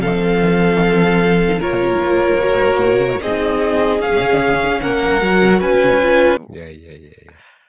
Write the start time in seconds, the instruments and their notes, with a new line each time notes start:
0.00 cello F3, viola C4, violin A4 F5
1.60 cello A#3, viola F4, violin A#4 C#5
2.40 viola F#4
3.21 cello C4, viola D#4, violin G#4 D#5
3.99 cello C#4, viola C#4, violin F5
4.81 cello A#3, violin A#4 F#5
5.21 cello F#3, viola F#4
5.60 cello C#4, violin B4 G#5
6.01 viola F4